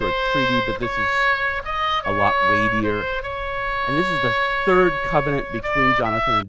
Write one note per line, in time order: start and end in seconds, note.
0.00 0.79 C5
0.81 1.62 C#5
1.64 2.03 D#5
2.03 2.83 C#5
2.83 3.22 C5
3.22 5.62 C#5
5.62 6.03 D5
6.04 6.43 E5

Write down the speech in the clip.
or a treaty, but this is a lot weightier. And this is the third covenant between Jonathan and